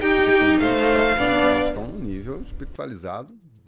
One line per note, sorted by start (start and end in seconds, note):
0.00 1.16 D#4
0.00 0.59 D#4
0.00 0.59 G4
0.00 0.58 G5
0.59 1.16 A3
0.59 1.18 C5
0.59 1.75 F5
1.17 1.74 B3
1.17 1.75 D4
1.17 1.75 D5